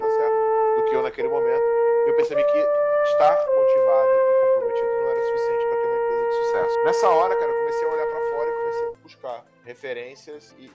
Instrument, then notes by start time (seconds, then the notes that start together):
horn
0.00 A4
1.19 A#4
2.32 D5
3.47 C5
4.61 A#4